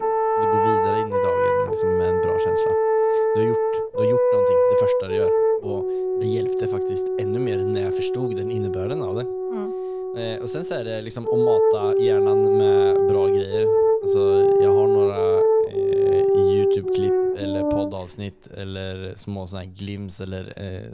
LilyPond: \new Staff \with { instrumentName = "horn" } { \time 4/4 \tempo 4 = 107 a'2 b'4 a'4~ | a'2. b'4~ | b'4 a'4 fis'2~ | fis'1~ |
fis'1 | a'4 g'2. | a'4 g'2 a'4 | g'2 fis'4 d'4 | }